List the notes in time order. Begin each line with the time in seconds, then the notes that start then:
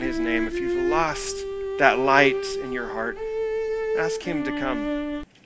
0.00 E4
0.51 F4
1.07 G4
3.16 A4
4.23 D4